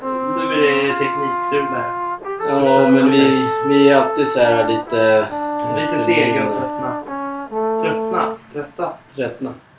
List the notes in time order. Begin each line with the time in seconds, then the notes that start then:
0.00 C4
0.87 F4
2.24 G4
2.39 A4
2.64 B4
3.06 A4
4.42 D4
4.86 E4
5.29 D4
7.06 C#4
7.49 A3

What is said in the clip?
Nu är det teknikstrul där. Ja, Första men vi, vi är alltid så här lite... Lite sega och tröttna. Tröttna? Trötta? Tröttna.